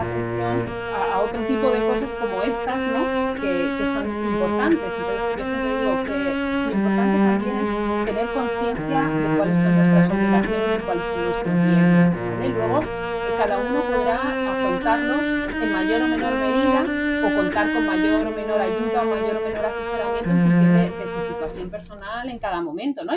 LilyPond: \new Staff \with { instrumentName = "cello" } { \time 4/4 \tempo 4 = 89 ais,4 ais4 a4 ais4 | c'4 cis'4 gis4 ais4 | c'4 cis'4 g4 gis4 | ais4 dis4 f4 g8 a8 |
ais4 f4 ais,4 ais4 | b4 c'4 d'4 dis'4 | c'4 d'4 dis'4 a4~ | a4 ais4 f4 ais4 | }